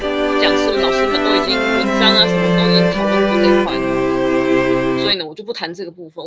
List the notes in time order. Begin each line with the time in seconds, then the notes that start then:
0.00 B3 D4 G4 D5
0.72 C4 E5
1.11 B3 D4
1.45 A3 C4 C5 F5
1.83 G3 E5
2.18 F3 A4 D5
2.93 G3 G4 B4
3.31 F4
3.66 C3 E4 G4 C5